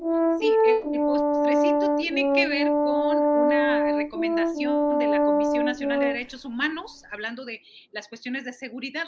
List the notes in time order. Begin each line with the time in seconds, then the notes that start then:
0.00 E4
0.40 A4
0.84 D4
2.09 C#4
2.47 D4
4.14 E4
4.54 D4
5.78 C#4